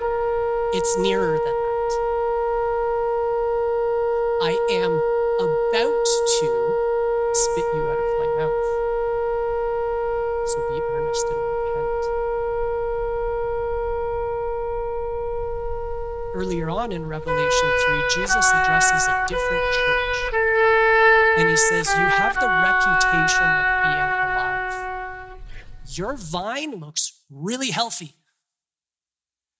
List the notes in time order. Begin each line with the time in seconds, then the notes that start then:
0.00 A#4
17.26 B4
18.28 F#4
19.31 B4
20.32 A4
21.85 G4
22.34 F#4